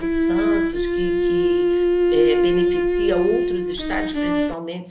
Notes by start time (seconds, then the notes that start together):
0.00 E4
0.74 F4
3.78 D#4
4.14 D4